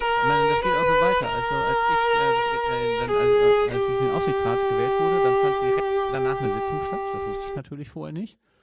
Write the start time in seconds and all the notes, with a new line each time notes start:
0.00 A#4
0.62 B4
1.23 A#4
3.07 G#4
3.72 G4